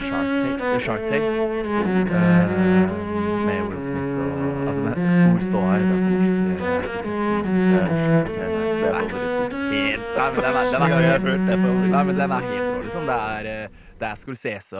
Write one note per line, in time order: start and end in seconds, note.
0.00 0.59 C#4
0.59 0.80 B3
0.84 1.65 A3
1.65 1.85 G#3
1.85 2.05 F#3
2.09 2.47 F3
2.47 2.88 F#3
2.88 3.71 G#3
3.72 4.95 C#3
4.95 5.36 F3
5.40 6.59 F#3
6.59 6.80 B3
6.85 7.03 A#3
7.03 7.44 G#3
7.44 7.85 F#3
7.87 8.26 E3
8.26 9.09 A3
9.11 9.51 B3
9.51 9.92 C#4
9.94 10.35 A#3
10.35 10.77 B3
10.77 11.16 E3
11.16 12.39 F#3
12.39 12.80 B3
12.84 13.25 A#3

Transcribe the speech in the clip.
Shark Tale. Shark Tale Oh, okay. uh, med Will Smith og Altså, den, Stor ståhei heter den på norsk. Jeg har ikke sett den på Eh, norsk. ok. Men, eh, Det er favoritten? helt Nei, men den er, den er gang jeg helt har hørt det er favoritten. Nei, men den er helt rå, liksom. Det er, eh, det er Scorsese,